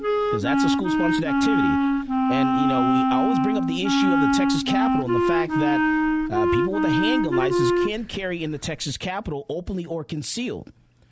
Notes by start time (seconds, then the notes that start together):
0.00 G#4
0.40 C#4
0.81 D#4
1.22 C#4
2.06 C4
3.80 C#4
4.62 C4
5.04 F4
5.46 D#4
6.31 F4
6.69 D#4
7.29 F4
7.39 F#4
7.48 F4